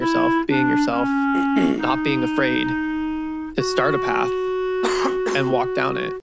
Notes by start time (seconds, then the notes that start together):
0.00 E4
0.48 D4
0.88 C#4
1.76 D#4
3.56 F#4